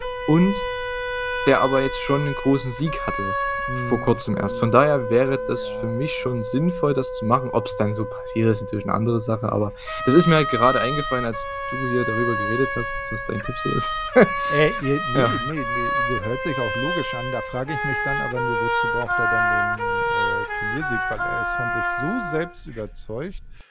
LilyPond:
\new Staff \with { instrumentName = "oboe" } { \time 4/4 \tempo 4 = 85 b'1 | cis''2 b'2~ | b'1~ | b'2 dis''2 |
cis''2. dis''4 | cis''4 dis''4 cis''4 c''4~ | c''4 gis'4 ais'4 f'4 | ais'4 gis'8 fis'8 f'2 | }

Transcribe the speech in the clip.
und der aber jetzt schon 'nen großen Sieg hatte vor Mhm, Kurzem erst. Von daher wäre das für Ja, mich ja. schon sinnvoll, das zu machen. Ob's dann so passiert, ist natürlich 'ne andere Sache, aber das ist mir halt gerade eingefallen, als du hier darüber geredet hast, was dein Tipp so ist. Äh, je ne, Ja. ne, ne, der hört sich auch logisch an. Da frage ich mich dann aber nur, wozu braucht er dann den, äh, Turniersieg? Weil er ist von sich so selbst überzeugt,